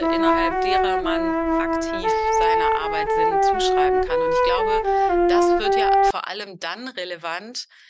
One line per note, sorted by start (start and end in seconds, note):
0.00 0.50 E4
0.50 1.01 F#4
1.02 2.02 E4
2.02 2.79 A4
2.80 3.05 G#4
3.05 3.31 A4
3.31 3.53 G4
3.53 4.04 F#4
4.07 4.57 B4
4.57 4.83 A4
4.83 5.08 G4
5.08 5.59 F4
5.62 6.11 G4